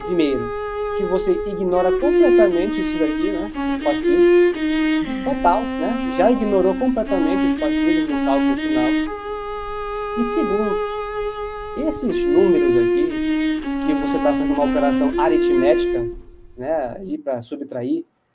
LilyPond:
\new Staff \with { instrumentName = "viola" } { \time 4/4 \tempo 4 = 119 gis'2.~ gis'8 fis'8 | f'4 dis'2 cis'8 dis'8 | f'4 dis'4 c'2~ | c'2 cis'4 dis'4 |
cis'4 dis'4 gis'2~ | gis'1 | f'2 dis'4 cis'4~ | cis'4 c'4 f'2 | }